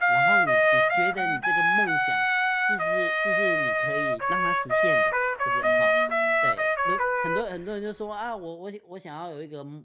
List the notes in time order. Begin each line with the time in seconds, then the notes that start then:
0.00 F5
0.46 D#5
0.89 F5
1.16 F#5
1.42 G#5
1.86 F#5
2.78 D#5
4.19 C#5
4.69 D#5
5.12 B4
5.39 C#5
5.62 D#5
6.10 E5
6.57 D#5
6.76 C#5
6.99 B4